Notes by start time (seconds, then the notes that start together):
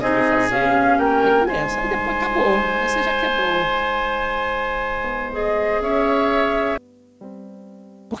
0.00 C4 D#4 G#4 D#5
0.49 C#4 F5
0.98 A#3 A#4 G5
1.45 G#3 D#4 C5 G#5
5.32 G#4 D#5
5.79 C#4 C#5 E5